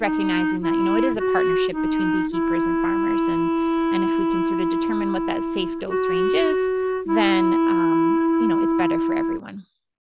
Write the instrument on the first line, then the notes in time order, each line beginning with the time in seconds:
clarinet
0.00 D#4
0.59 E4
1.16 F#4
1.70 D#4
2.29 E4
5.87 F#4
7.04 E4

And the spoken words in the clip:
recognizing that, you know, it is a partnership between beekeepers and farmers. And, and if we can sort of determine what that safe dose range is, then, um, you know, it's better for everyone.